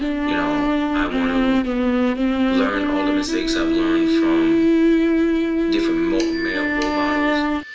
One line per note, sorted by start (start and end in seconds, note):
0.00 1.09 D4
1.10 1.65 C4
1.65 2.15 B3
2.15 2.70 C4
2.73 3.27 D4
3.27 6.54 E4
6.54 7.63 D4